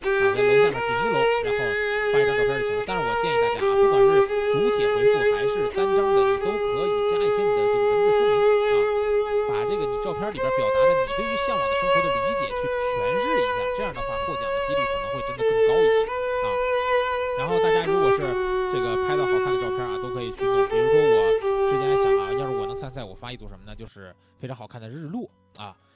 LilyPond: \new Staff \with { instrumentName = "violin" } { \time 4/4 \tempo 4 = 84 g'8 gis'8 ais'4 gis'2 | ais'4 g'4 gis'2 | g'4 gis'2.~ | gis'2~ gis'8 c''4 cis''8~ |
cis''4. b'2 cis''8~ | cis''4. a'4 b'4.~ | b'8 a'8 g'8 fis'2~ fis'8~ | fis'8 g'8 a'4 g'2 | }